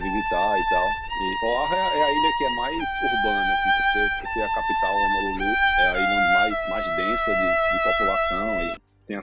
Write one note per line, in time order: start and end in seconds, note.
0.00 1.09 A5
1.09 2.79 A#5
2.79 4.20 G5
4.24 5.37 A5
5.39 5.94 G5
5.94 6.50 F5
6.50 8.76 E5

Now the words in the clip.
visitar e tal. E Oahu é, a ilha que é mais urbana, assim, por ser por ter a capital Honolulu, é a ilha onde mais mais densa de, de população e tem a